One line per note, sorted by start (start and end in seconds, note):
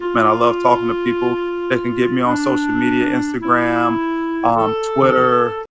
0.00 2.24 F4
2.24 3.38 D4
3.39 4.52 E4
4.53 5.66 A4